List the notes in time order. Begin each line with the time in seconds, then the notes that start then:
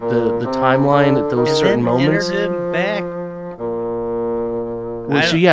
0.00 A#2
0.43 C3
0.90 D3
1.34 D#3
1.82 F3
3.57 A#2